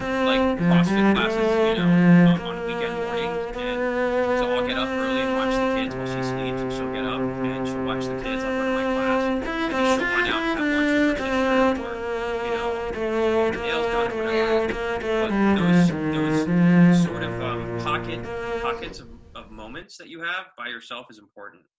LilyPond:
\new Staff \with { instrumentName = "cello" } { \time 4/4 \tempo 4 = 102 c'4 f8 g8 a4 f4 | ais2 b2 | c'2 c2~ | c2 c'2 |
e'8 c'8 f'8 e'8 d'4 c'4 | ais2 a4 ais4 | a4 ais8 a8 g8 f8 dis4 | f4 ais,2 ais4 | }